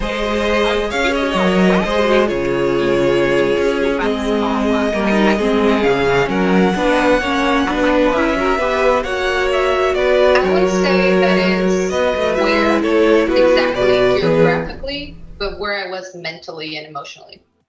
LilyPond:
<<
  \new Staff \with { instrumentName = "violin" } { \time 4/4 \tempo 4 = 131 dis''2 f''8 dis''4.~ | dis''4 cis''2.~ | cis''8. dis''2.~ dis''16~ | dis''8. f''4 fis''2~ fis''16~ |
fis''4.~ fis''16 e''2 fis''16~ | fis''8. e''4 d''4 cis''4~ cis''16~ | cis''2 dis''4 e''4 | cis''4 b'4 d''4 b'4 | }
  \new Staff \with { instrumentName = "violin" } { \time 4/4 c''2 cis''2 | c''4 gis'2.~ | gis'2~ gis'8. ais'4 gis'16~ | gis'4.~ gis'16 ais'4 b'4 cis''16~ |
cis''8. b'4. ais'8 b'4 cis''16~ | cis''4.~ cis''16 b'4 ais'4~ ais'16~ | ais'2 b'2 | a'4 fis'4 b'4 gis'4 | }
  \new Staff \with { instrumentName = "viola" } { \time 4/4 gis'2. ais'4 | gis'8 fis'8 f'2.~ | f'8. c'2 ais8 dis'8 c'16~ | c'8. cis'2 d'4 cis'16~ |
cis'8. d'4 e'8 fis'8 g'4 fis'16~ | fis'1~ | fis'2. e'4~ | e'2 fis'4 b4 | }
  \new Staff \with { instrumentName = "cello" } { \time 4/4 gis2 cis'4 fis4 | gis4 cis2~ cis8. cis'16~ | cis'8. gis2 g4 gis16~ | gis8. cis4 fis4 b4 ais16~ |
ais8. b4 cis'4 b4 ais16~ | ais4.~ ais16 b4 fis4~ fis16~ | fis2 b8 a8 gis4 | a4 b4 b,4 e4 | }
>>